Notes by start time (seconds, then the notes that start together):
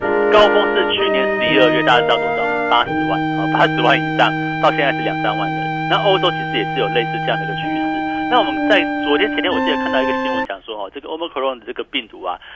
0.01 G#3 D4 F4 A#4
0.95 G3 D#4 A#4 D#5
1.46 D#3
1.90 A#3 F5
2.39 D4
2.85 D#3 D#4 G5
7.62 D#4
8.55 D4
9.49 C4 C5 A5